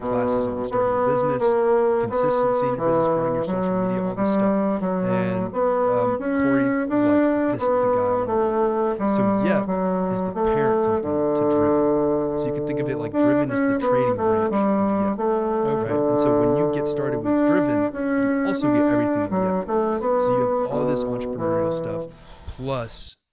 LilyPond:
\new Staff \with { instrumentName = "bassoon" } { \time 4/4 \tempo 4 = 87 b,4 b4 ais4 b4 | e4 fis4 g4 fis4 | b4 cis'4 d'4 b4 | a4 g4 fis4 a4 |
d2. d'8 cis'8 | b8 a8 g4 a4 d4~ | d4 d'4 cis'4 d'4 | fis8 a8 b4 b,4 e4 | }